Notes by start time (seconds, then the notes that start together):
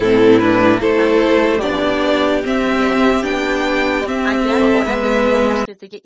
0.00 A2 C4 E4 A4
0.39 D4 B4
0.79 A3 E4 A4 C5
1.60 B3 D4 G4 D5
2.43 C4 E5
3.22 B3 D4 G5
4.04 C4 E5
4.46 A4
4.85 G#3 B3 B4